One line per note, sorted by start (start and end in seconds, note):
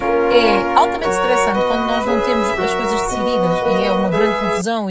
0.00 1.04 A#3
0.00 1.01 C#4
0.00 1.01 F4
0.00 1.02 A#4
1.02 1.54 F#3
1.02 2.05 F#4
1.02 1.53 A#4
1.02 1.53 C#5
1.53 2.05 B3
1.53 2.56 B4
1.53 2.05 D#5
2.05 2.56 C#4
2.05 2.57 G#4
2.05 3.08 E5
2.56 3.07 F#3
2.56 4.11 F#4
2.56 3.10 A#4
3.08 3.61 B3
3.08 4.61 B4
3.08 4.11 D#5
3.61 4.11 A#3
4.11 4.61 G#3
4.11 4.61 G#4
4.11 4.61 E5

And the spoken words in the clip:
É altamente estressante quando nós não temos as coisas decididas e é uma grande confusão